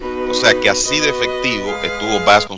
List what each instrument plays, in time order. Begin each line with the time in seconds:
0.00 bassoon B2, viola D#4 F#4, violin B4
0.83 bassoon B3, viola F#4 B4, violin D#5
1.66 bassoon G#3, viola G#4, violin F5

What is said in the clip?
O sea que así de efectivo estuvo Bass con